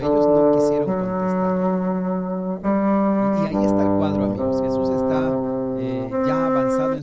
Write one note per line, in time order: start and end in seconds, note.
0.00 0.85 D3
0.85 2.59 F#3
2.62 3.49 G3
3.49 4.36 G2
4.36 6.09 C3
6.10 6.97 C4